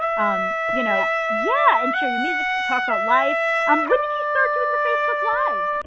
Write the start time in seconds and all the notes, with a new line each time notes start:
0.00 E5
1.94 F#5
2.89 E5
3.88 D5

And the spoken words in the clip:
um, you know, yeah. and share your music, talk about life. Um, when did you start doing the Facebook Live?